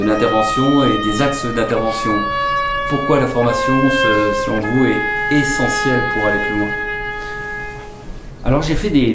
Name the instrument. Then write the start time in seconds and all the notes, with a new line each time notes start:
oboe
0.00 D#5
1.75 C#5
3.47 C5
4.62 G#4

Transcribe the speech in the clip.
l'intervention et des axes d'intervention. Pourquoi la formation, selon vous, est essentielle pour aller plus loin? Alors j'ai fait des,